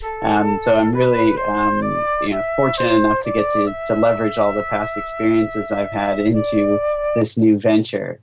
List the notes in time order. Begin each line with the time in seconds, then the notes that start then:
0.01 A4
0.93 B4
1.36 C5
1.81 D5
2.31 E5
2.77 C5
3.24 D5
3.66 E5
6.32 D5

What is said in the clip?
Um, so I'm really um, you know fortunate enough to get to to leverage all the past experiences I've had into this new venture.